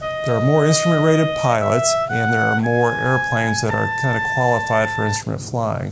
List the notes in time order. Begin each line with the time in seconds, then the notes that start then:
0.00 D#5
1.59 E5
2.08 F#5
2.62 G#5
3.67 A5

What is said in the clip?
there are more instrument rated pilots and there are more airplanes that are kind of qualified for instrument flying.